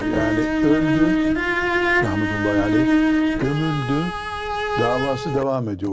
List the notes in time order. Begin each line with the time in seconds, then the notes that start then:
0.00 D#4
1.35 F4
2.03 D#4
3.41 G#4